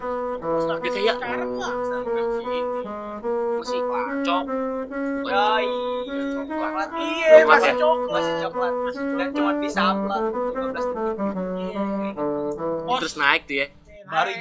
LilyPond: \new Staff \with { instrumentName = "bassoon" } { \time 4/4 \tempo 4 = 148 b4 e4 b4 b,4 | b4 ais4 b4 gis4 | ais4 b4 cis'4 c'4 | cis'4 b2 cis'4 |
dis'4 e'4 ais4 b4 | e4 b4 cis'4 d'4 | g4 a8 b8 c'8 b8 a8 g8 | fis4 g4 d4 e4 | }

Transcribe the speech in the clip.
ngepost nggak Ya, kayak kayak- sekarang mah Instagramnya masih ini yang Masih coklat cok bukan ya cok. iya Ya, coklat. coklat iya Coklat masih ya? coklat masih coklat masih coklat dan cuma bisa upload 15 detik video Iya. gue inget banget post. Terus naik tuh ya. Eh, baru naik.